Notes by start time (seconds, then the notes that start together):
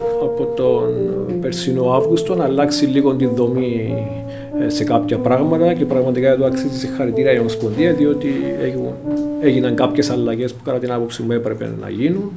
0.00 A#3
0.63 A3
0.95 G3
1.28 F3
1.93 A3
2.57 D4
3.21 B3
3.88 C#4
4.51 D4
5.15 B3
6.46 C4
7.11 A3
7.76 B3
8.40 C#4
9.04 D4